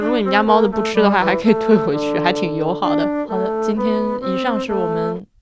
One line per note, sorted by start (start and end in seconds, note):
0.00 0.22 D4
0.25 0.46 C4
0.46 0.69 A#3
0.71 0.94 A3
0.94 1.17 G3
1.18 1.41 E3
1.43 1.90 A3
1.90 2.81 D3
2.81 3.27 D4
3.27 3.74 A3
3.75 4.20 B3
4.20 4.67 C4
4.68 5.15 A3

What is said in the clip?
如果你们家猫子不吃的话，还可以退回去，还挺友好的。好的，今天以上是我们